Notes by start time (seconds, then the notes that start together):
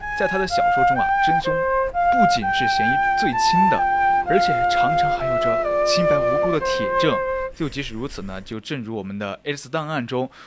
0.00 G#5
0.49 F5
0.95 G5
1.44 C5
1.92 F5
2.41 G5
3.32 A5
3.77 G5
4.25 F5
5.18 E5
5.63 D5
6.59 C5